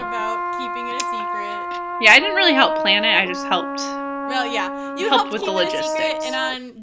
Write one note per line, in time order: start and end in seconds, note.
0.00 2.18 F4
2.19 3.24 D#4
3.24 5.42 C#4
5.45 6.54 D#4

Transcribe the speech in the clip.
about keeping it a secret. Yeah, I didn't really help plan it. I just helped. Well, yeah, you Help helped with keep the it a secret, logistics. and on